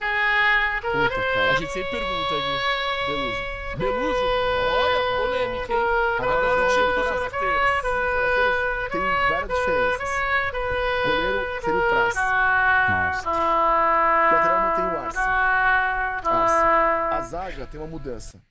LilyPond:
\new Staff \with { instrumentName = "oboe" } { \time 4/4 \tempo 4 = 111 gis'4. ais'8 c''4 cis''4~ | cis''2. b'4~ | b'2~ b'8 ais'4 b'8~ | b'4. cis''4 b'4.~ |
b'8 cis''4 b'4 cis''4 b'8~ | b'4. ais'4 fis'4.~ | fis'8 e'2.~ e'8 | fis'2 e'2 | }